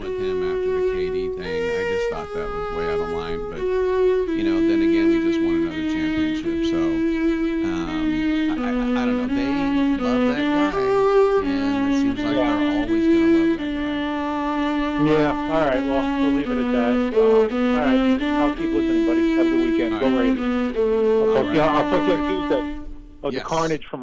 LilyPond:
\new Staff \with { instrumentName = "viola" } { \time 4/4 \tempo 4 = 84 fis'2 ais'4 gis'4~ | gis'4 fis'4 e'2 | dis'4 e'2 dis'4 | b4 cis'4 b8 d'8 g'4 |
cis'4 d'4 e'4 d'4~ | d'2 cis'4 b4 | a8 b8 c'8 d'8 e'2 | c'8 b8 a4 d'2 | }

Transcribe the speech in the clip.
with him after the KD thing. I just thought that was way out of line. But you know, then again, we just won another championship. So um, I, I, I don't know. They love that guy, and it seems like Yeah. they're always going to love that guy. Yeah. All right. Well, we'll leave it at that. Um, all right. I'll keep listening, buddy. Have a good weekend. All Go right. Raiders. I'll talk right, you. all I'll talk to you on Tuesday. Oh, Yes. the carnage from